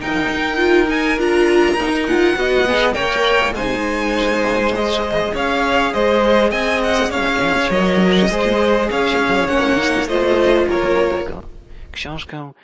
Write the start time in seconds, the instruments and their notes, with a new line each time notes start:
0.00 viola D#4, cello D#4, violin A#4 G5
0.57 viola F4
0.87 viola D#4, violin G#5
1.18 cello D4, viola F4, violin A#5
1.74 cello D#4
1.81 viola D#4
2.06 viola F4, violin F#5
2.35 cello B3, viola F#4, violin D#5
2.68 viola G#4
2.93 cello A#3, viola A#4, violin C#5 G5
3.54 cello G#3, viola D#4, violin C5 G#5
4.74 viola G#4, violin D#5
5.33 cello C#4, violin C#5 F5
5.93 cello G#3, violin C5 D#5
6.51 cello C4, violin D#5 G#5
6.83 violin F#5
7.10 cello C#4, violin C#5 F5
7.70 cello F#3, viola A#4, violin D#5
8.30 cello G#3, viola G#4, violin C5
8.90 cello C#4, violin C#5 F5
9.47 cello A#3, viola C#4, violin F#5
9.76 viola D#4
10.07 cello A3, viola F4, violin C5 D#5
10.67 cello A#3, violin A#4 C#5